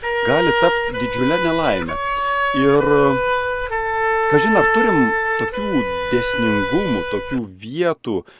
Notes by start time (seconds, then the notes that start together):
0.02 A#4
0.92 B4
1.87 C#5
2.78 B4
3.69 A4
5.52 B4